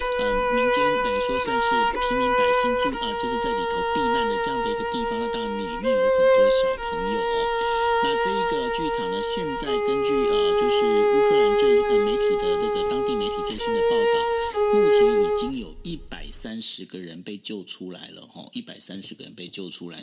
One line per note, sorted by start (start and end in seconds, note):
0.00 1.45 B4
1.45 1.93 A#4
1.95 2.91 B4
2.92 5.82 A#4
5.83 6.77 C5
6.77 9.64 A#4
9.64 13.52 G#4
13.58 14.52 A#4
14.52 15.49 G#4